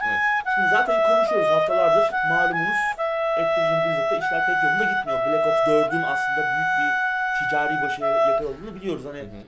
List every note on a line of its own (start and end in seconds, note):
0.00 0.42 G#5
0.45 0.86 F#5
0.86 1.26 E5
1.26 1.68 D#5
1.68 2.10 E5
2.11 2.52 F#5
2.52 2.94 G#5
2.97 4.20 E5
4.20 5.04 F#5
5.05 5.89 E5
5.89 7.98 F#5
7.99 8.41 E5